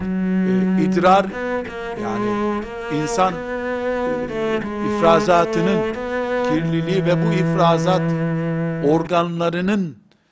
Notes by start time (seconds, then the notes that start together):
0.00 F#3
1.32 B3
1.68 A#3
1.96 G#3
2.63 A#3
3.30 B3
4.28 A3
4.62 G#3
5.28 A3
5.94 B3
6.58 E3